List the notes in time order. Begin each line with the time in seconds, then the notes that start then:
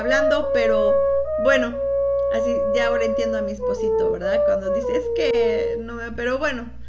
0.00 D#5
0.41 C#5
1.25 D#5
1.69 C#5
3.59 B4
3.76 A4
4.21 D5
4.61 C#5
4.82 B4
5.02 A#4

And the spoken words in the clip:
hablando, pero bueno, así ya ahora entiendo a mi esposito, ¿verdad? Cuando dice, es que no me... Pero bueno,